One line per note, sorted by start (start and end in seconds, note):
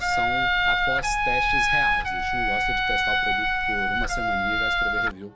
0.00 1.02 F5
1.02 2.04 G#5
2.04 4.07 F#5
4.09 5.10 F5